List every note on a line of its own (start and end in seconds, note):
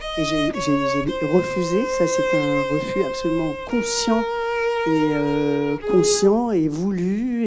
0.00 0.53 D#5
0.53 1.06 C#5
1.07 3.68 C5
3.68 5.79 A#4
5.81 6.33 G#4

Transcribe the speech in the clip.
j'ai refusé. Ça, c'est un refus absolument conscient et euh, conscient et voulu.